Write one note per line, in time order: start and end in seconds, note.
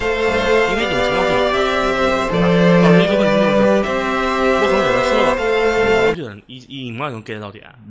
0.00 0.77 A3
0.00 0.76 A4
0.00 0.76 C5
0.00 1.53 F5
0.76 1.51 B3
0.76 2.29 G4
0.76 1.93 D5
1.51 2.28 C4
1.51 2.29 E5
1.95 3.06 C5
2.29 3.06 F3
2.29 3.06 A4
2.29 3.82 D5
3.06 3.83 G3
3.06 5.37 G4
3.06 3.83 B4
3.82 4.63 C4
3.82 6.14 C5
3.82 5.36 E5
4.64 5.37 B3
5.37 6.14 A3
5.37 6.15 A4
5.37 6.14 F5